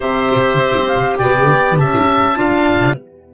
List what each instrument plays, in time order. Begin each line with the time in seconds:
0.00 bassoon C3, clarinet G4, oboe C5, flute E5
0.56 bassoon C4
0.87 flute F5
1.17 bassoon B3, oboe D5, flute G5
1.76 bassoon C#4, oboe E5, flute A5
2.35 bassoon D4, clarinet F4, oboe F5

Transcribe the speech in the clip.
¿qué sigue, no? ¿Qué es inteligencia emocional?